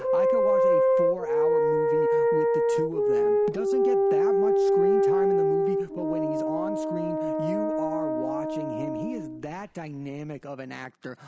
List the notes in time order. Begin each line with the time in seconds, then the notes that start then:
0.00 C5
1.18 A#4
2.93 G#4
3.53 G4
5.89 D#4